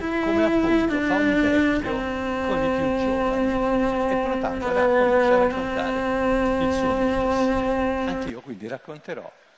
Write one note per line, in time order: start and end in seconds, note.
0.00 0.89 E4
0.89 1.81 D4
1.84 4.61 C4
4.61 5.51 B3
5.51 8.28 C4